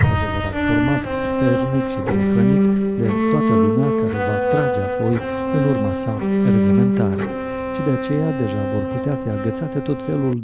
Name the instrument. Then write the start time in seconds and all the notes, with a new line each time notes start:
double bass
0.01 D#4
0.53 D4
1.04 C4
2.09 G3
3.09 A3
4.12 B3
5.19 C4
6.19 G3
7.25 C4